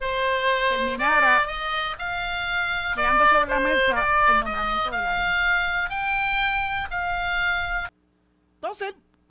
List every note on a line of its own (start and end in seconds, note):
0.00 0.98 C5
0.98 1.46 D5
1.46 1.96 D#5
1.98 2.96 F5
2.96 3.45 D5
3.47 3.95 C5
3.95 4.44 D5
4.44 4.91 D#5
4.91 5.89 F5
5.89 6.87 G5
6.90 7.89 F5